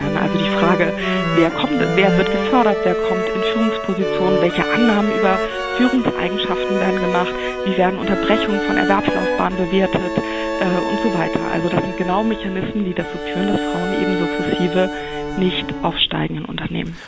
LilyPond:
<<
  \new Staff \with { instrumentName = "violin" } { \time 4/4 \tempo 4 = 120 d''2 e''4 f''4~ | f''4 e''2. | d''4 fis''4 e''4 fis''4 | dis''1 |
e''4 fis''4 gis''4 a''4~ | a''1~ | a''2 fis''2~ | fis''1 | }
  \new Staff \with { instrumentName = "violin" } { \time 4/4 b'2 cis''4 d''4~ | d''2 cis''2 | a'4 d''4 cis''2 | b'1 |
a'2 b'4 cis''4~ | cis''1~ | cis''2 a'2~ | a'1 | }
  \new Staff \with { instrumentName = "viola" } { \time 4/4 g'2. a'4~ | a'1 | fis'4 a'2 fis'4~ | fis'1 |
e'4 d'2 e'4~ | e'1~ | e'2 d'2~ | d'2. cis'4 | }
  \new Staff \with { instrumentName = "cello" } { \time 4/4 g2 fis8 e8 d8 e8 | f8 g8 a2. | d4 d'4 a4 ais4 | b1 |
cis'4 d'4 b4 a4~ | a1~ | a2 d'2~ | d'2 d2 | }
>>